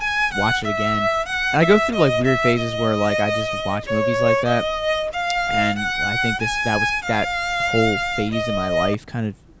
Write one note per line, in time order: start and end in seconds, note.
0.00 0.31 G#5
0.31 0.63 F#5
0.64 1.25 E5
1.25 1.57 F#5
1.60 1.92 E5
1.92 2.24 D#5
2.24 2.55 E5
2.55 3.83 D#5
3.86 4.45 C#5
4.45 5.09 D#5
5.13 5.75 F5
5.75 6.39 F#5
6.39 7.02 G#5
7.02 8.29 F5
8.32 8.94 D#5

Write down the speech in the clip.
watch it again. And I go through like weird phases where like I just watch movies like that. And I think this that was that whole phase in my life kind of